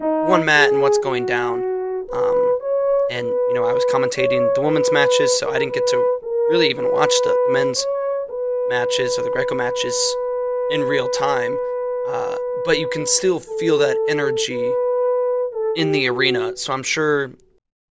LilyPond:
\new Staff \with { instrumentName = "horn" } { \time 4/4 \tempo 4 = 116 dis'4 gis'4 fis'2 | b'4 cis''4 b'2 | cis''4 b'4. ais'8 b'4 | ais'4 b'2 cis''4 |
b'1~ | b'1~ | b'2 a'2 | b'2 a'8 g'8 fis'4 | }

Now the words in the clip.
one mat and what's going down. Um, and you know, I was commentating the women's matches, so I didn't get to really even watch the, the men's matches or the Greco matches in real time. Uh, but you can still feel that energy in the arena. So I'm sure